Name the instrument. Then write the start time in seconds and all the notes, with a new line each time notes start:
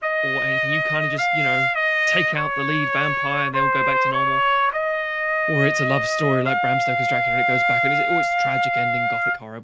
trumpet
0.02 D#5
1.18 F5
1.75 D#5
2.35 C#5
3.53 C5
4.12 C#5
4.72 D#5
6.45 F5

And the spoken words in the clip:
or anything, you kind of just you know take out the lead vampire and they all go back to normal. Or it's a love story like Bram Stoker's Dracula and it goes back and it's, oh, it's tragic ending, gothic horror.